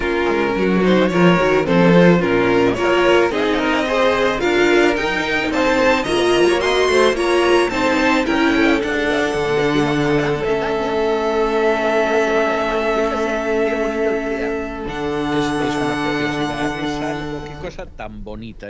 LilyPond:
<<
  \new Staff \with { instrumentName = "violin" } { \time 4/4 \tempo 4 = 109 ais'4. c''8 cis''4 c''4 | ais'4 cis''4 dis''2 | f''4 g''4 a''4 ais''4 | c'''4 ais''4 a''4 g''4 |
fis''2. e''4~ | e''1~ | e''2. fis''4~ | fis''1 | }
  \new Staff \with { instrumentName = "violin" } { \time 4/4 f'4 fis'4 ais'4 a'4 | f'4 ais'4 gis'8 ais'8 c''4 | ais'2 c''4 dis''8. cis''16 | dis''8 c''8 cis''4 c''4 ais'8 a'8~ |
a'1~ | a'1~ | a'1~ | a'1 | }
  \new Staff \with { instrumentName = "viola" } { \time 4/4 cis'4. dis'8 f'8 fis'8 c'8 f'8 | cis'4 f'4 dis'4 gis'4 | f'4 dis'2 f'4 | fis'4 f'4 dis'4 e'4 |
d'2. cis'4~ | cis'1~ | cis'2. d'4~ | d'1 | }
  \new Staff \with { instrumentName = "cello" } { \time 4/4 ais8 gis8 fis4 f8 dis8 f4 | ais,4 ais4 c'2 | d'4 dis'4 c'4 ais4~ | ais8 a8 ais4 c'4 cis'4 |
d'4 d2 a4~ | a1~ | a2. d4~ | d1 | }
>>